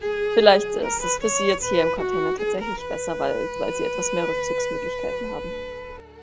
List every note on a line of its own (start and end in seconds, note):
0.01 0.81 G#4
0.82 0.99 A#4
0.99 1.19 B4
1.20 1.60 C#5
1.61 1.98 B4
1.98 2.37 F#4
2.37 2.57 G#4
2.59 2.78 A#4
2.78 5.98 B4